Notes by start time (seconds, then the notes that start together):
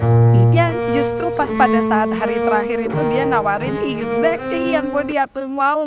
0.00 A#2
0.70 A#3
1.47 A3
2.18 A#3
2.93 D#3
3.65 G#3
4.01 A#3
4.37 C4